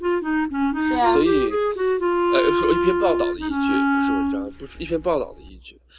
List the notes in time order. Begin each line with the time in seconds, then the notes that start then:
0.00 F4
0.21 D#4
0.50 C#4
0.72 D#4
1.01 F4
1.24 G4
1.49 G#4
1.75 F#4
1.99 F4
3.37 D#4
3.49 C#4